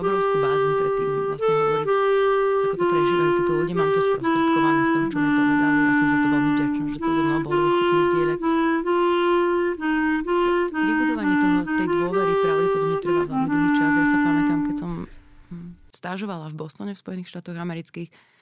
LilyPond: \new Staff \with { instrumentName = "clarinet" } { \time 4/4 \tempo 4 = 129 g'2. a'4 | g'2 f'2 | g'4 e'2 d'4~ | d'2. e'4 |
f'2 e'4 f'4~ | f'4 dis'4 f'4 dis'4 | d'4 dis'8 f'8 g'2 | f'8 c'8 d'2. | }